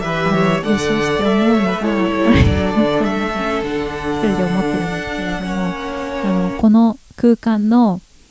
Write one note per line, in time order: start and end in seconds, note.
0.00 0.63 E3
0.00 0.63 G4
0.00 0.33 B4
0.00 0.60 E5
0.33 0.63 C#5
0.62 1.21 D3
0.62 1.82 A4
0.62 1.53 D5
0.62 1.23 F#5
1.21 2.11 A3
1.21 1.84 E5
1.53 1.66 C#5
1.66 1.81 B4
1.82 2.42 E4
1.82 5.42 A4
1.82 2.44 C#5
2.13 2.43 G3
2.42 2.73 F#3
2.42 3.32 D4
2.42 3.03 D5
2.73 3.03 D3
3.03 3.62 A3
3.03 3.63 E5
3.36 3.64 C#4
3.62 4.82 D3
3.62 5.42 D4
3.62 6.61 F#5
4.82 5.42 D4
5.42 6.61 A#3
5.42 6.61 C#4
5.42 6.61 C#5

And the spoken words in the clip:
あのよしよしって思うのがこれいつもなんか一人で思ってるんですけれどもあのこの空間の